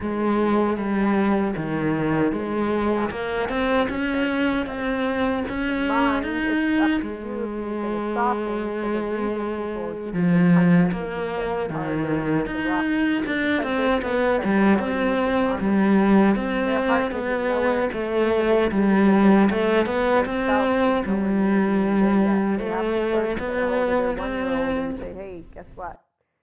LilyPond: \new Staff \with { instrumentName = "cello" } { \time 4/4 \tempo 4 = 77 gis4 g4 dis4 gis4 | ais8 c'8 cis'4 c'4 cis'4 | dis'4 gis2.~ | gis4 f4 ais4 dis4 |
dis'4 d'8 c'8 b8 g8 c'4 | g4 c'4 b4 a4 | g4 a8 b8 c'4 g4~ | g4 a4 b4 c'4 | }